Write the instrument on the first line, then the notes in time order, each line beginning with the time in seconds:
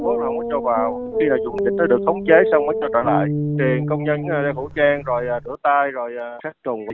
tuba
0.00 A#3
0.75 B3
1.12 A3
1.52 G3
2.25 A3
3.03 D3